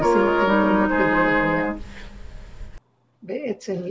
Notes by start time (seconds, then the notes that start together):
0.00 A#3 F4 A#4 C#5
0.24 G#3
0.46 G3 D#4
0.88 G#3 G#4 C5